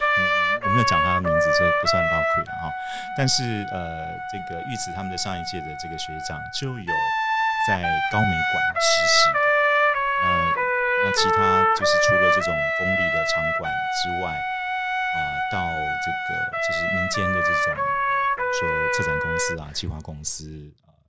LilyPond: \new Staff \with { instrumentName = "trumpet" } { \time 4/4 \tempo 4 = 98 d''4 cis''4 d''4 e''4 | fis''1~ | fis''2.~ fis''16 a''8.~ | a''8. g''8 fis''4 e''4 d''8.~ |
d''16 cis''4 b'4 a'4 d''8.~ | d''16 e''2 fis''4.~ fis''16~ | fis''2. e''4 | d''4 cis''4 b'2 | }